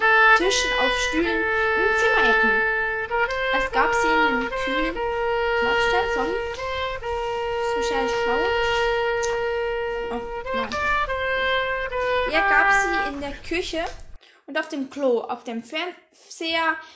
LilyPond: \new Staff \with { instrumentName = "oboe" } { \time 4/4 \tempo 4 = 146 a'4 b'2 a'4~ | a'2.~ a'8 ais'8 | c''4 ais'2 c''4 | ais'1 |
c''4 ais'2.~ | ais'1~ | ais'4. c''8 d''4 c''4~ | c''4 b'4 g'2 | }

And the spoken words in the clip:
Tischen auf Stühlen in den Zimmerecken. Es gab sie in den kühlen. Warte schnell, sorry so schnell schauen. Oh, mal. Er gab sie in der Küche und auf dem Klo, auf dem Fernseher